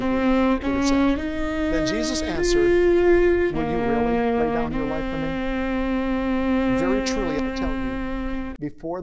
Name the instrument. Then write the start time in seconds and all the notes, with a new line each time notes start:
viola
0.00 C4
0.62 C#4
1.17 D#4
2.36 F4
3.53 A#3
4.71 C4